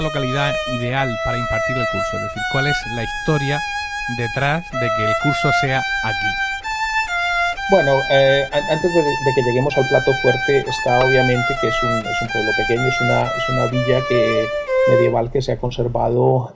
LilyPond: \new Staff \with { instrumentName = "violin" } { \time 4/4 \tempo 4 = 127 dis''2 e''2~ | e''4 fis''4 gis''2~ | gis''2 e''4 f''4 | g''2 a''4 f''4 |
g''2 a''2~ | a''8 g''2 a''8 g''4 | f''8 e''4 f''8 g''4 f''4 | e''4 d''2 c''4 | }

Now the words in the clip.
localidad ideal para impartir el curso? Es decir, ¿cuál es la historia detrás de que el curso sea aquí? Bueno, eh, antes de, que lleguemos al plato fuerte, está obviamente que es un, pueblo pequeño, es una, villa que, medieval que se ha conservado,